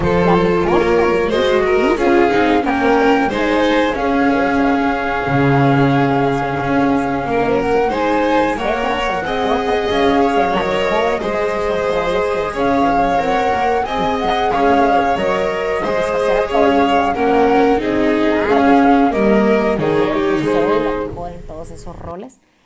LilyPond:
<<
  \new Staff \with { instrumentName = "flute" } { \time 4/4 \tempo 4 = 91 c''4 cis''4 dis''4 f''4 | g''4 gis''4 f''2~ | f''2.~ f''8 fis''8 | gis''4 fis''2 f''4 |
dis''2. f''4 | fis''4 gis''8 fis''8 f''4 dis''4~ | dis''4 f''4 fis''4 dis''4 | f''4 dis''4 cis''4 c''4 | }
  \new Staff \with { instrumentName = "violin" } { \time 4/4 a'4 ais'4 c''8 ais'8 gis'4 | ais'4 c''4 gis'2~ | gis'2. ais'4 | c''4 cis''4 dis''4. cis''8~ |
cis''4 c''2 cis''4~ | cis''4 dis''4 cis''2 | c''4 cis''4 ais'4 gis'4~ | gis'4 ais'4 gis'8 g'8 gis'4 | }
  \new Staff \with { instrumentName = "viola" } { \time 4/4 f'2 fis'4 f'8 dis'8 | cis'4 dis'4 cis'2~ | cis'1 | dis'4 ais'4 gis'2 |
ais'4 gis'2. | ais'4 gis'2 ais'4 | gis'2 cis'4 dis'4 | cis'4 ais4 dis'2 | }
  \new Staff \with { instrumentName = "double bass" } { \time 4/4 f4 ais4 gis4 cis'8 c'8 | ais4 gis4 cis'2 | cis2 cis'4 ais4 | gis4 ais4 c'4 cis'4 |
fis4 gis2 cis'4 | c'8 ais8 c'4 cis'4 fis4 | gis4 cis'4 ais4 c'4 | cis'4 g4 dis4 gis4 | }
>>